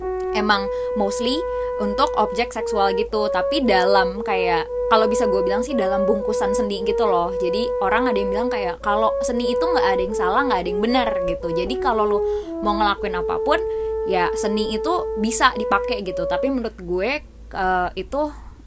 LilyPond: \new Staff \with { instrumentName = "horn" } { \time 4/4 \tempo 4 = 116 fis'4 b'2.~ | b'4 ais'4 cis''4 b'4 | ais'4 b'2 cis''4 | b'4 ais'4 b'2~ |
b'4 cis''4 b'4. a'8 | b'8 gis'8 cis''4 b'8 fis'8 gis'4 | e'4 a'2.~ | a'2 b'4 cis''4 | }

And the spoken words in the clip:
emang mostly untuk objek seksual gitu. Tapi dalam kayak kalau bisa gue bilang sih dalam bungkusan seni gitu loh jadi orang ada yang bilang kayak kalau seni itu nggak ada yang salah nggak ada yang benar gitu jadi kalau lo mau ngelakuin apa pun ya seni itu bisa dipakai gitu tapi menurut gue uh, itu